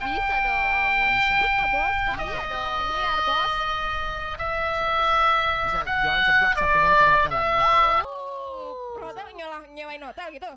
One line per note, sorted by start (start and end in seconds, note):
0.00 2.18 G5
2.18 4.37 D#5
4.38 5.84 E5
5.85 6.55 F#5
6.55 7.28 D5
7.30 8.03 E5